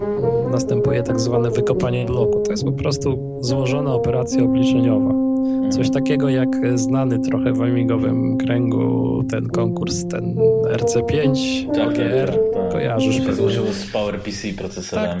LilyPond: \new Staff \with { instrumentName = "tuba" } { \time 4/4 \tempo 4 = 139 gis8 ais8 c'8 gis8 cis'8 c'8 ais8 gis8 | fis4 gis4 cis2 | cis'8 c'8 ais4 c'2~ | c'1~ |
c'1~ | c'2 f2 | a4 ais4 c'4 d'4 | g8 a8 ais4 c'4 g4 | }